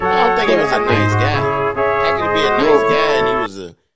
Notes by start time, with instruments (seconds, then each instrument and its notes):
0.00 tuba F#3, trombone A4, trumpet C#5, flute F#5
0.43 tuba G#3, trombone G#4, flute D#5
0.85 tuba G#2, trumpet C5
1.10 trombone F#4
1.29 tuba C#3, trombone E4, trumpet G#4, flute C#5
1.74 tuba C#4, trombone G#4, trumpet C#5, flute E5
2.18 tuba G#3, trumpet C5, flute D#5
2.42 trombone F#4
2.62 tuba A3, trombone E4, flute C#5, trumpet C#5
3.07 trumpet A4